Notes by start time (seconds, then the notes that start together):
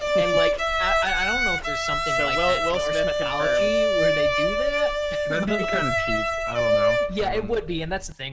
0.00 D5
0.58 E5
1.06 F#5
1.64 E5
2.74 D5
5.47 E5
6.55 D5